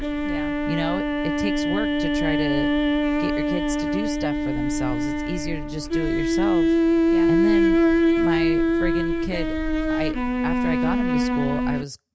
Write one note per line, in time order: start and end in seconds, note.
0.00 5.90 D4
5.90 9.28 E4
9.32 10.14 D#4
10.14 11.83 B3